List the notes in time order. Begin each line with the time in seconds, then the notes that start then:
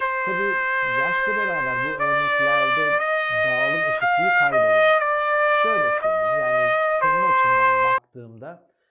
0.00 C5
1.99 D5
2.99 D#5
4.00 F5
4.51 D#5
4.99 D5
6.01 D#5
7.01 C5